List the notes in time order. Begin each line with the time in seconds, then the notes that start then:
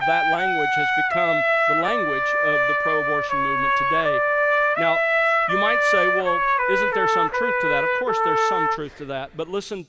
0.00 G5
0.37 F#5
1.10 E5
1.84 D5
3.29 C#5
4.04 D5
4.75 E5
5.48 D5
6.25 C#5
6.58 B4
6.92 A4
7.32 B4
8.07 A4